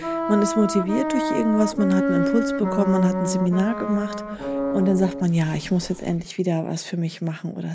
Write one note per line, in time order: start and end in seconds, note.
0.00 0.87 E4
0.87 1.74 D#4
1.75 2.62 C#4
2.62 3.49 F#3
3.50 4.37 G#3
4.38 5.25 C#3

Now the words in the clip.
man ist motiviert durch irgendwas, man hat einen Impuls bekommen, man hat ein Seminar gemacht und dann sagt man, ja, ich muss jetzt endlich wieder was für mich machen oder